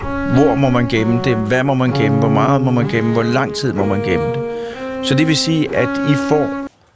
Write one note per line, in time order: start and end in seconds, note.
0.02 0.94 C#4
0.94 1.89 F#3
1.89 2.83 C#3
2.83 3.78 G#3
3.81 4.74 A#3
4.74 5.69 C4
5.73 6.67 C#4